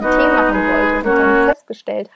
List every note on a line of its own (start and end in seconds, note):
0.00 0.52 B3
0.00 1.03 D#4
0.00 0.52 F#4
0.00 0.51 D#5
0.51 1.03 G#3
0.51 1.04 G#4
0.51 1.03 B4
1.03 1.53 A#3
1.03 1.53 C#4
1.03 1.53 F#4
1.03 1.53 C#5